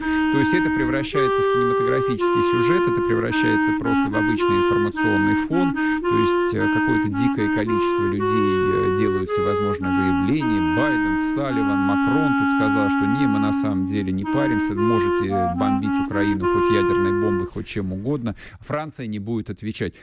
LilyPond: \new Staff \with { instrumentName = "clarinet" } { \time 4/4 \tempo 4 = 110 dis'2 g'2 | f'2 dis'4 cis'8 dis'8 | f'4 dis'4 cis'8 dis'8 f'4 | dis'4 cis'8 dis'8 f'4 fis'4~ |
fis'4 gis'4 cis'4 dis'4~ | dis'4 cis'2.~ | cis'2 dis'4 f'4 | ais8 c'8 cis'8 dis'8 f'2 | }